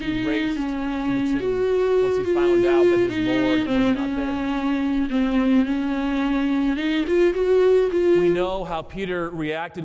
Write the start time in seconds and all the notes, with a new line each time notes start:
0.00 D#4
0.56 C#4
1.40 F#4
2.24 F4
3.09 D#4
3.66 C4
3.95 C#4
5.09 C4
5.65 C#4
6.76 D#4
7.07 F4
7.33 F#4
7.91 F4